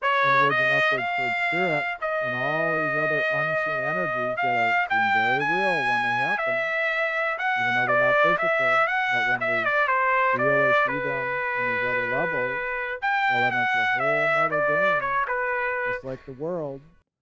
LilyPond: \new Staff \with { instrumentName = "trumpet" } { \time 4/4 \tempo 4 = 120 cis''4 dis''4 f''2 | dis''1~ | dis''8. f''4 g''4 gis''4~ gis''16~ | gis''8. e''2 fis''4 d''16~ |
d''8. e''4 fis''4 e''8 d''8 c''16~ | c''8. d''4 b'2~ b'16~ | b'2 g''4 fis''4 | e''4 d''4 cis''8 b'4. | }